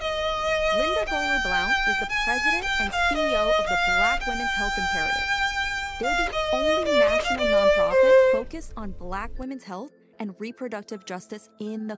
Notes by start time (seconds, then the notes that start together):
0.00 D#5
1.06 G5
2.09 G#5
2.62 G5
2.92 F5
3.15 D#5
3.66 F5
4.20 G5
6.02 F5
6.32 D#5
6.85 D5
7.07 D#5
7.24 F5
7.38 D5
7.90 C5